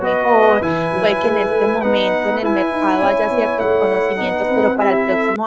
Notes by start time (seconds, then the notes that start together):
0.00 B3 F#4 B4 D#5
0.60 E3 E4 G#5
0.93 F#3
1.22 G#3
1.49 A3
1.80 B3 D#4 F#5
2.41 E4 G#5
2.70 D#4
3.00 C#4 C#5
3.30 B3
3.59 A3 F#5
4.16 B3 D#4 B4
4.49 C4
4.77 E4 G4 E5
5.08 A4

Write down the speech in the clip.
mejor. Puede que en este momento en el mercado haya ciertos conocimientos, pero para el próximo